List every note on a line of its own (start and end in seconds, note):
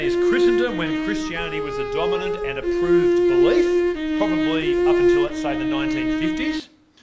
0.01 0.67 F4
0.67 1.33 D#4
1.34 2.63 G#4
2.63 3.95 F4
3.95 4.61 D#4
4.62 5.27 F4
5.29 6.60 D#4